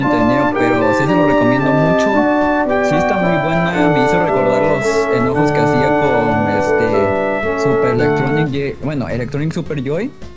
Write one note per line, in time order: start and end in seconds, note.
0.00 0.55 D4
0.00 0.51 F4
0.00 0.52 D5
0.00 0.53 A5
0.51 1.07 D#4
0.51 2.11 G4
0.51 0.78 A#4
0.51 0.81 G5
0.78 1.05 C5
0.78 1.07 A5
1.07 1.60 D4
1.07 1.60 D5
1.07 1.60 A#5
1.60 2.12 C4
1.60 2.13 D#5
1.60 2.66 A5
2.12 2.64 D4
2.12 2.67 F#4
2.12 3.46 D5
2.64 3.17 B3
2.64 2.92 G4
2.64 3.73 G5
2.92 3.18 F#4
3.20 3.73 C#4
3.20 3.73 E4
3.48 3.72 E5
3.72 4.79 D4
3.72 4.26 D4
3.72 4.25 A4
3.72 4.26 F#5
4.26 4.79 G3
4.26 4.79 B4
4.26 5.33 E5
4.79 5.33 A3
4.79 5.32 C#4
4.79 6.38 A4
5.32 5.86 D3
5.32 7.43 D4
5.32 6.92 F#5
5.86 6.12 D4
6.12 6.37 C#4
6.37 6.63 B3
6.37 7.43 B4
6.65 6.90 A3
6.90 7.41 G3
6.90 7.97 E5
7.41 7.94 A3
7.41 7.96 C#4
7.41 8.50 A4
7.95 8.49 D3
7.95 8.49 A3
7.95 8.50 F#5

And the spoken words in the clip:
entendieron, pero sí se lo recomiendo mucho. Sí está muy buena, me hizo recordar los enojos que hacía con este Super Electronic, bueno, Electronic Super Joy,